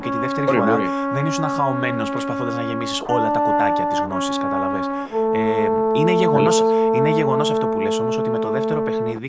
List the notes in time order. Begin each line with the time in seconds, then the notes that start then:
0.00 C#4
3.08 D4
4.08 C#4
5.08 A3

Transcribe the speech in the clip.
και τη δεύτερη φορά μπορεί. δεν ήσουν χαωμένο προσπαθώντας να γεμίσεις όλα τα κουτάκια της γνώσης. Κατάλαβες. Ε, είναι γεγονός αυτό που λες όμως ότι με το δεύτερο παιχνίδι